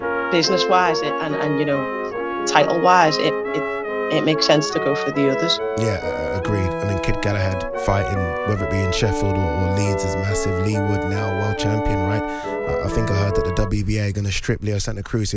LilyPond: <<
  \new Staff \with { instrumentName = "trumpet" } { \time 4/4 \tempo 4 = 140 ais'4 c''4 cis''4 dis''4~ | dis''4 cis''4 dis''2 | e''4 dis''4 cis''4 dis''4 | e''4 fis''2 gis''4~ |
gis''2 fis''4 d''4 | e''4 fis''2 e''4~ | e''4 fis''4 g''4 fis''4~ | fis''4 e''4 d''4 cis''4 | }
  \new Staff \with { instrumentName = "horn" } { \time 4/4 f'2. ais'4 | gis'8 fis'8 f'4 ais'4 gis'4~ | gis'4. fis'8 e'4 a'4 | b'4 cis''4 b'2~ |
b'4 cis''2 b'4 | a'2 b'2 | a'1~ | a'4 b'4 a'8 gis'8 a'4 | }
  \new Staff \with { instrumentName = "trombone" } { \time 4/4 cis'4 c'4 ais8 cis'4. | c'4 cis'2 c'4 | cis'4 c'4 cis'4 fis'4 | e'2 dis'4 e'4~ |
e'2 fis'2 | e'4 d'2. | cis'4 d'4 e'4 d'4~ | d'4. b8 e'2 | }
  \new Staff \with { instrumentName = "tuba" } { \time 4/4 ais4 a4 ais4 fis4 | gis4 ais8 gis8 fis4 gis4 | cis'4 gis4 a8 gis8 fis4 | gis4 a4 b4 e4 |
e'8 dis'8 cis'8 b8 ais4 b4 | cis'4 d'4 b4 g4 | a4 d'4 cis'4 d'4~ | d'4 gis4 e4 a4 | }
>>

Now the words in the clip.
business wise it and and you know title wise it it it makes sense to go for the others. Yeah, agreed. I mean, Kid Galahad fighting, whether it be in Sheffield or, or Leeds, is massive. Leigh Wood now world champion, right? I think I heard that the WBA are going to strip Leo Santa Cruz, so